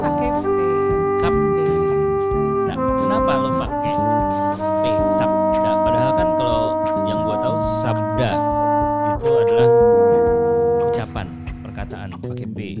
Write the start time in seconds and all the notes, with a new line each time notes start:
0.00 D4
0.43 G4
2.74 C4
3.68 D4
4.57 D#4
8.27 D4
9.19 A#3